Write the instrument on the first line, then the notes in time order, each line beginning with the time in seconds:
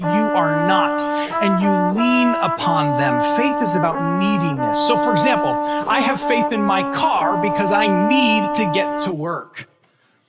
trombone
0.02 D4
1.30 E4
1.61 D4
1.97 E4
2.60 D4
3.93 C#4
4.56 D4
5.89 C#4
6.20 D4
6.51 C#4
7.19 D4